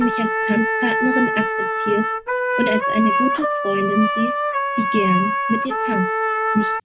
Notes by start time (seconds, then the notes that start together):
0.00 A4
2.26 B4
2.80 C#5
3.40 D5
4.52 C#5
5.69 A4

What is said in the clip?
mich als Tanzpartnerin akzeptierst und als eine gute Freundin siehst, die gern mit dir tanzt, nicht